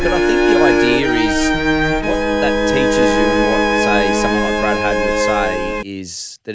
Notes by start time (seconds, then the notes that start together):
0.00 D4 F4 A#4 G#5
1.00 D#4 G5
1.53 D#3
2.01 G#3 B4 G#5
4.31 C5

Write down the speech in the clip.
But I think the idea is what that teaches you and what, say, someone like Brad Haddin would say is that